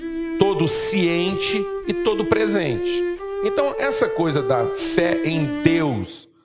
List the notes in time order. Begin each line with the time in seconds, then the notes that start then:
0.00 E4
0.53 A4
1.05 G4
1.84 F4
2.11 E4
2.64 F4
3.18 G4
3.71 A4
4.26 G4
4.79 E4
5.31 D4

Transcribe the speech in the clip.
todo ciente e todo presente. Então, essa coisa da fé em Deus